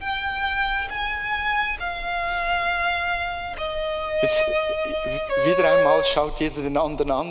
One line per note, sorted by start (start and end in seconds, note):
0.00 0.88 G5
0.89 1.78 G#5
1.79 3.56 F5
3.57 5.29 D#5
5.29 6.17 C#5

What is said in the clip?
Jetzt wieder einmal schaut jeder den anderen an